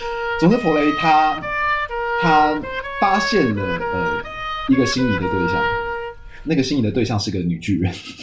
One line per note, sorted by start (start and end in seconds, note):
0.00 0.47 A#4
0.50 1.41 D#5
1.41 1.88 D5
1.89 2.60 A#4
2.62 2.83 C5
2.83 3.53 C#5
3.56 3.79 B4
3.79 4.23 A#4
4.23 4.71 D#5
4.71 4.95 C#5
4.97 5.21 B4
5.21 6.15 A#4